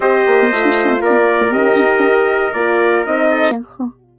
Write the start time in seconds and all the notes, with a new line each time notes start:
0.00 C4 G4 C5 D#5
0.26 A#3
0.51 A3 F4
1.00 A#3 A#4 D5
1.50 D#3 G4 D#5
2.53 A#3 F4 D5
3.05 C4 D#4 D#5
3.30 A4